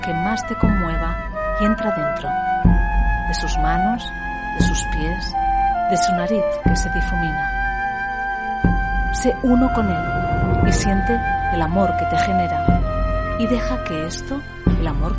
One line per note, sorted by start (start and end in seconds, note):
0.00 0.42 F#5
0.42 1.30 E5
1.32 1.76 D#5
1.76 2.21 E5
2.21 2.65 F#5
2.66 3.52 G#5
3.52 3.96 F#5
3.98 5.30 G#5
5.32 5.74 G5
5.74 6.18 F5
6.18 6.61 D5
6.61 9.45 G5
9.45 10.78 F5
10.82 11.70 G5
11.70 12.80 F5
12.80 14.13 D#5